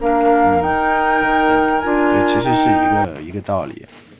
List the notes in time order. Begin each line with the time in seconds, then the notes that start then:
0.00 A#3 D4 A#4 F5
0.60 D#4 G5
1.21 D#3
1.79 D4 F4 G#5
2.44 D#4 G5